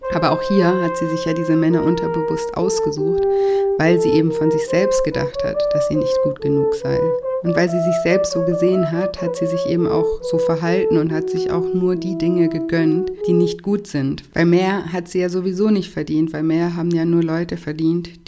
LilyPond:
\new Staff \with { instrumentName = "horn" } { \time 4/4 \tempo 4 = 141 c''1 | ais'2 a'4 g'4~ | g'4 a'4 ais'4 c''4 | b'8 cis''8 d''4 c''4 a'4 |
b'4 c''8 d''8 e''4 d''8 cis''8 | d''8 e''8 d''8 cis''16 b'16 cis''4 a'4 | b'4 a'4 fis'2 | e'2 fis'4 gis'4 | }